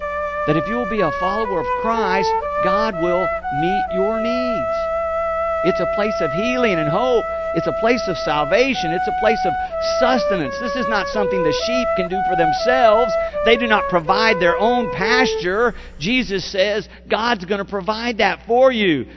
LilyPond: \new Staff \with { instrumentName = "flute" } { \time 4/4 \tempo 4 = 124 d''2 cis''4 b'4 | a'4 d''4 e''4 fis''4 | e''1~ | e''1~ |
e''2 fis''2 | e''4 d''8 cis''4. b'4 | e''4 fis''4 e''4. d''8 | cis''4 b'2 a'4 | }